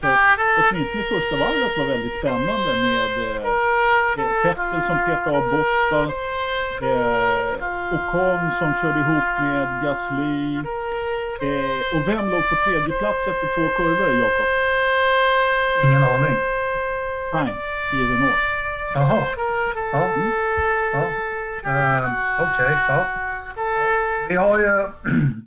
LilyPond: \new Staff \with { instrumentName = "oboe" } { \time 4/4 \tempo 4 = 79 g'8 a'8 ais'2 c''4~ | c''8 ais'4 a'8 f'4 ais'4 | c''4 ais'4 f'2~ | f'2 ais'4 c''4 |
d''4 c''2.~ | c''2. d''4~ | d''4 c''8 ais'8 a'2~ | a'8 g'8 fis'2 a'4 | }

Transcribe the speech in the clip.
För åtminstone första varvet var väldigt spännande med eh, eh Fettel som petade av Bottas. Eh, Ocon som körde ihop med Gasly. Eh, och vem låg på tredje plats efter två kurvor, Jakob? Ingen aning. Sainz i Renault. Jaha. Ja. Mm. ja. Uh, Okej, okay. ja. ja. Vi har ju